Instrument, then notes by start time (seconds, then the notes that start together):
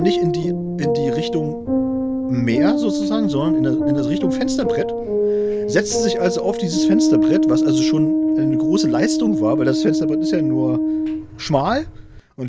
tuba
0.00 F4
0.41 F3
0.81 A#3
1.66 C4
2.54 D4
3.36 D#4
3.79 D4
4.19 C4
4.62 A#3
5.05 G#3
5.91 A#3
6.71 D#4